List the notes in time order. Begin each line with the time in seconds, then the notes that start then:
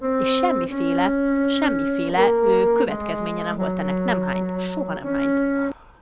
0.00 C4
0.68 C#4
2.16 A#3
2.87 G#3
3.56 F#3
5.03 C#4